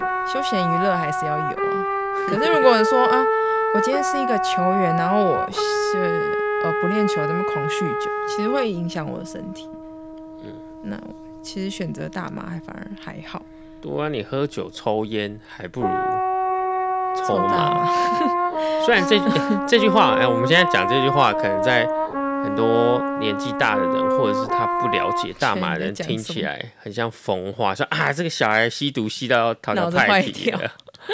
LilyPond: \new Staff \with { instrumentName = "trombone" } { \time 4/4 \tempo 4 = 76 fis'2 g'4 a'4~ | a'4 fis'2 gis'4~ | gis'2. dis'4~ | dis'1~ |
dis'1 | fis'2 f'4. dis'8 | cis'4 c'4 f'4 dis'4 | cis'2 c'4 f'4 | }